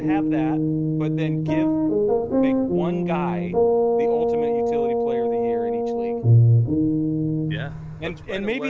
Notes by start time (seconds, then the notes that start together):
0.00 D#3
1.47 D#4
1.89 G#3
2.08 A#3
2.31 C4
2.68 F3
3.53 A#3
6.23 A#2
6.67 D#3